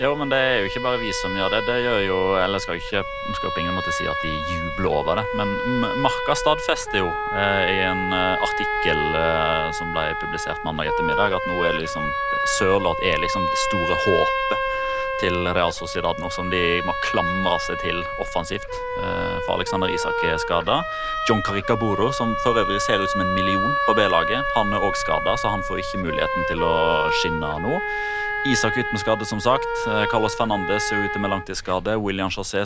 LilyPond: \new Staff \with { instrumentName = "oboe" } { \time 4/4 \tempo 4 = 61 b'2. cis''4~ | cis''4 b'2 gis'4~ | gis'2. ais'8 c''8 | cis''4 c''2. |
cis''2. b'4 | ais'4 dis''4 cis''2~ | cis''2~ cis''8 c''8 ais'4 | gis'2 ais'4 gis'4 | }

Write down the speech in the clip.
Jo, men det er jo ikke bare vi som gjør det. Det gjør jo, eller skal ikke skal jo på ingen måte si at de jubler over det, men Marka stadfester jo eh, i en eh, artikkel eh, som ble publisert mandag ettermiddag, at nå er liksom Sørloth er liksom det store håpet til Real Sociedad nå, som de må klamre seg til offensivt. Eh, for Alexander Isak er skada. John Caricaburo, som for øvrig ser ut som en million på B-laget, han er òg skada, så han får ikke muligheten til å skinne nå. Isak ut med skade, som sagt. Eh, Carlos Fernandes er ute med langtidsskade. William Chassé